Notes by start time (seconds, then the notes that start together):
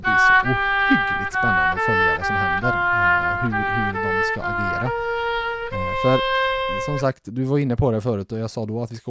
0.03 F#4
0.43 G4
1.31 F#4
1.75 A4
2.20 G4
2.61 F4
3.51 G4
3.93 A4
4.41 F4
4.84 A#4
5.71 C5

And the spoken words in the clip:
bli så ohyggligt spännande att följa vad som händer, eh, hur, hur de ska agera. Eh, för som sagt, du var inne på det förut och jag sa då att vi ska